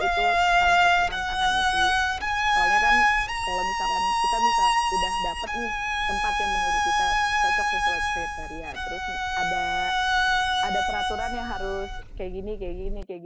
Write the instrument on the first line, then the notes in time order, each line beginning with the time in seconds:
violin
0.00 F5
1.11 F#5
2.20 G#5
3.28 A#5
5.46 G#5
8.74 F#5